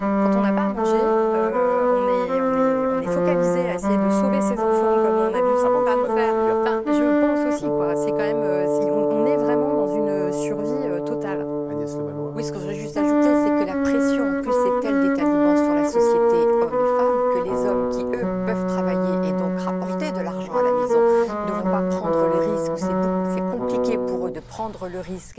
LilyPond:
\new Staff \with { instrumentName = "bassoon" } { \time 4/4 \tempo 4 = 79 g4 a4 b4 c'4 | f4 g4 a4 b4 | a4 d'4 d2~ | d1~ |
d4 d'4 cis'4 b8 cis'8 | d'4 ais4 b4 b,4 | fis2. b8 ais8 | gis8 fis8 e4 fis4 b,4 | }